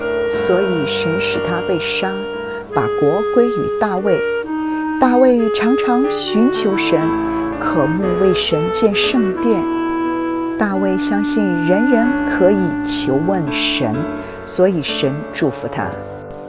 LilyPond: \new Staff \with { instrumentName = "clarinet" } { \time 4/4 \tempo 4 = 135 ais'1~ | ais'2 gis'2~ | gis'4 ais'4 dis'2 | gis'2 fis'4 e'4~ |
e'4 dis'4 gis'4 a'4 | gis'8 fis'8 e'2. | d'1~ | d'1 | }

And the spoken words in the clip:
所以神使他被杀，把国归于大卫。大卫常常寻求神，渴慕为神建圣殿。大卫相信人人可以求问神，所以神祝福他。